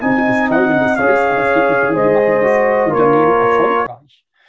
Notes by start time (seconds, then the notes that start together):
0.00 C4 D#4 D#5 G#5
0.50 F#5
0.96 C#4 G#4 C#5 F5
1.94 G#3 C5 D#5
2.43 F#4
2.89 A#3 F4 A#4 C#5